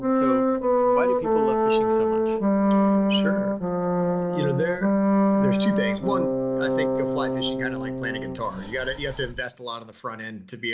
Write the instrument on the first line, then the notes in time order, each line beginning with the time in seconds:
bassoon
0.00 C4
0.60 B3
1.22 A3
2.39 G3
3.59 F3
4.79 G3
5.98 C3